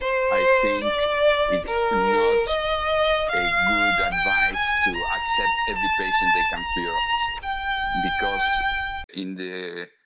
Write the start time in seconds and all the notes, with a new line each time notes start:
0.00 C5
0.81 D5
1.67 A#4
2.47 D#5
3.29 F5
4.11 G5
4.53 G#5
4.94 A#5
5.75 A5
6.56 A#5
7.42 G5